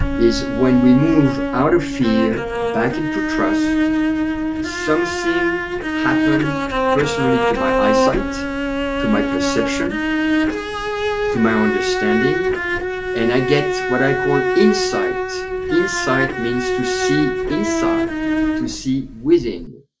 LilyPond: \new Staff \with { instrumentName = "cello" } { \time 4/4 \tempo 4 = 103 cis'2.~ cis'8 c'8 | ais4 dis'2. | f'2 dis'4 cis'8 c'8 | ais4 c'4 cis'2~ |
cis'4 dis'4 gis'4. fis'8~ | fis'4. f'8 fis'2~ | fis'2. f'4 | fis'2 e'4 dis'4 | }